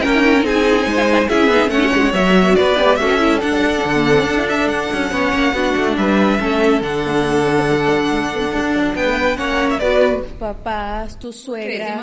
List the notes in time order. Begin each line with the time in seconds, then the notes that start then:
0.00 A#3 C#4 A#4 G5
0.42 C4 D#4 G#4 G#5
0.85 G#3 C5
1.28 C#4 E4 G#4 E5
1.46 B3 D#4
1.67 A3 C#4 C#5 F#5
1.95 G#3
2.13 F#3 F#4 E5
2.55 B3 B4 D5
2.76 G4
2.95 C#4 F#4 A4 E5
3.18 E4
3.40 D4 F#5
3.84 D3
4.24 D4
4.48 E5
4.68 F#5
4.92 C#4
5.10 B3 C#4 C#5
5.33 A#3
5.53 B3 D4 F#4
5.76 A3
5.96 G3 B4 E5
6.38 A3 C#4 A4
6.81 D3 D4 F#5
8.51 D4
8.94 B3 B4 G5
9.35 A#3 C#4 C#5 F#5
9.69 E5
9.78 B3 F#4 B4 D5